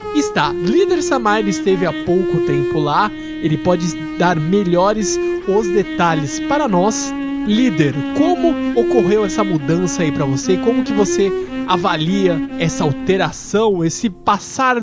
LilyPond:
\new Staff \with { instrumentName = "viola" } { \time 4/4 \tempo 4 = 144 gis'4 f'2 dis'4 | cis'8 dis'8 f'2 dis'4~ | dis'1 | f'4 fis'8 f'8 dis'8 cis'8 dis'4 |
cis'2 dis'4 cis'4 | c'4 f'4 dis'4 cis'4~ | cis'4 c'4 cis'8 f'8 fis'8 c'8 | f'8 dis'8 cis'4 c'2 | }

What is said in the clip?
está. Líder Samael esteve há pouco tempo lá, ele pode dar melhores os detalhes para nós. Líder, como ocorreu essa mudança aí para você? Como que você avalia essa alteração, esse passar